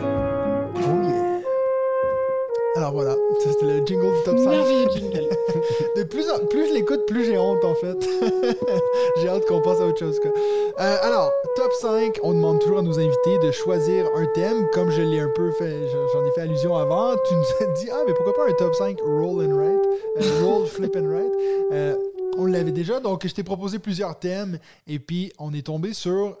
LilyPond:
\new Staff \with { instrumentName = "horn" } { \time 4/4 \tempo 4 = 84 cis'4 f'4 c''4. ais'8 | gis'4. ais'8 c''4 ais'4~ | ais'8 gis'4. ais'4 fis'4 | b'4 a'4 gis'4 cis''4 |
b'8 a'8 gis'4 b'4 a'4~ | a'2 b'4 c''4~ | c''4 b'4. a'8 g'4 | a'4 g'2 fis'4 | }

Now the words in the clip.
Oh yeah. Alors voilà, c'était le jingle du top 5. Merveilleux jingle. De plus en plus je l'écoute, plus j'ai honte en fait. j'ai hâte qu'on passe à autre chose. Quoi. Euh, alors, top 5, on demande toujours à nos invités de choisir un thème. Comme je l'ai un peu fait, j'en ai fait allusion avant, tu nous as dit, ah, mais pourquoi pas un top 5 roll and write, euh, roll, flip and write. Euh, on l'avait déjà, donc je t'ai proposé plusieurs thèmes et puis on est tombé sur